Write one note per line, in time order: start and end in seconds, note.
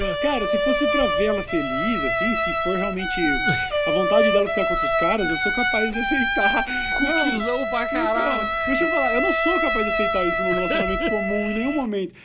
0.00 1.47 D5
1.47 2.96 E5
2.98 3.70 F#5
3.70 4.44 D5
4.46 5.17 E5
5.17 5.91 F#5
5.93 6.67 G5
6.67 7.39 F#5
7.39 11.83 E5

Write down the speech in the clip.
cara, se fosse pra ver ela feliz, assim, se for realmente a vontade dela ficar com outros caras, eu sou capaz de aceitar. Cookizão pra caralho. Então, deixa eu falar, eu não sou capaz de aceitar isso num relacionamento comum em nenhum momento.